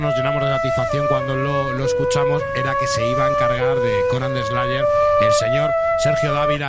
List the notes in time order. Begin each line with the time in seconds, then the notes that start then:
0.00 E5
0.88 D5
1.19 C#5
1.81 B4
2.39 C#5
2.98 D5
3.58 B4
4.20 C#5
4.79 D5
5.39 E5
6.27 D5